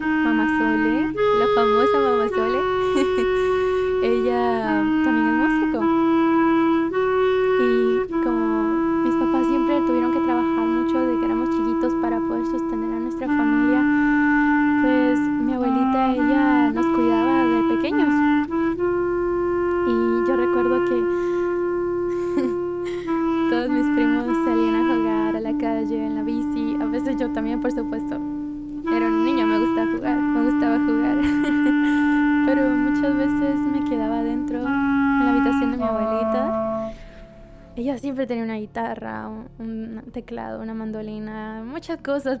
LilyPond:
\new Staff \with { instrumentName = "clarinet" } { \time 4/4 \tempo 4 = 52 dis'4 gis'4 fis'2 | dis'4 e'4 fis'4 e'4~ | e'2.~ e'8 d'8~ | d'4. c'8 d'8 e'4 d'8 |
e'16 f'2.~ f'8. | e'8 d'8 e'4 d'2~ | d'4 e'4 d'2~ | d'2 cis'4 a4 | }